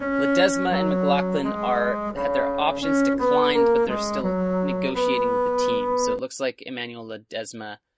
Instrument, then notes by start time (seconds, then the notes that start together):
bassoon
0.00 C#4
0.71 F#3
1.43 G#3
2.14 C#3
2.81 C#4
3.18 B3
3.53 A#3
3.87 G#3
4.22 F#3
4.93 B3